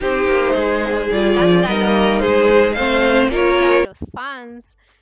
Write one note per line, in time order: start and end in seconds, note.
0.00 0.26 C4
0.00 1.11 D#4
0.00 0.54 G4
0.00 1.11 C5
0.26 0.54 A#3
0.54 1.10 G#3
0.54 1.64 G#4
1.11 1.39 G3
1.11 1.66 F4
1.11 1.66 D5
1.39 1.66 F3
1.66 2.21 G3
1.66 2.76 D#4
1.66 2.21 A#4
1.66 2.19 D#5
2.19 2.76 G#3
2.19 2.76 G#4
2.19 2.72 C5
2.72 3.28 A3
2.72 3.30 C4
2.72 3.31 C5
2.72 3.27 F5
3.28 3.83 A#3
3.28 3.85 F4
3.28 3.85 A#4
3.35 3.85 C#5